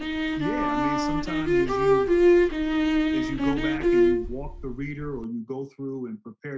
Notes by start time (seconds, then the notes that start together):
0.00 D#4
0.40 D4
1.27 D#4
1.46 F4
1.68 G4
2.07 F4
2.51 D#4
3.38 C#4
3.57 D#4
3.82 F4